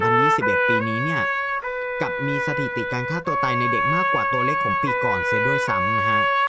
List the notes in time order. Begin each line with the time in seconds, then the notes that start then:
0.00 A4
0.41 B4
0.80 C#5
1.63 B4
3.24 C#5
4.86 B4
5.67 C#5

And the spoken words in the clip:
2021 ปีนี้เนี่ย กับมีสถิติการฆ่าตัวตายในเด็กมากกว่าตัวเลขของปีก่อนเสียด้วยซ้ำนะฮะ